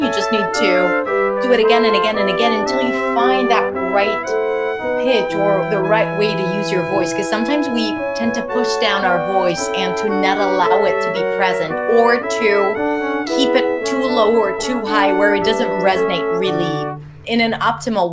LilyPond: <<
  \new Staff \with { instrumentName = "trumpet" } { \time 4/4 \tempo 4 = 113 a''4 f''4 e''8 d''8 c''4 | d''4 e''4 d''4 e''4 | fis''4. g''4. gis''4~ | gis''1 |
a''4 g''2 fis''4 | e''4 fis''8 e''8 d''4 e''4 | fis''4 e''2. | fis''4 e''2 d''4 | }
  \new Staff \with { instrumentName = "horn" } { \time 4/4 e''4 d''8 c''8 b'4 a'4 | g'1 | c''4 b'2.~ | b'2. cis''4~ |
cis''4 d''4 a'4. b'8 | cis''2 b'4 a'4~ | a'4 gis'4 a'2~ | a'4 b'4 a'2 | }
  \new Staff \with { instrumentName = "trombone" } { \time 4/4 a'2 g'4 e'8 f'8 | e'8 d'4 c'4 b8 e'4~ | e'4 dis'4 e'2~ | e'1 |
fis'2 e'4 fis'8 g'8 | a'4 ais'4 fis'4 e'4 | d'8 cis'8 b4 cis'8 d'8 e'8 cis'8 | d'2 cis'4 fis'4 | }
  \new Staff \with { instrumentName = "tuba" } { \time 4/4 cis'4 d'4 g4 a4 | b4 c'4 g4 c'8 b8 | a4 b4 e2~ | e4 e'4. dis'8 cis'8 b8 |
a4 b4 cis'4 d'4 | a8 g8 fis4 b4 cis'4 | d'4 e'4 a8 b8 cis'8 a8 | d'4 g4 a4 d4 | }
>>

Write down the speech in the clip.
You just need to do it again and again and again until you find that right pitch or the right way to use your voice. Because sometimes we tend to push down our voice and to not allow it to be present or to keep it too low or too high where it doesn't resonate really in an optimal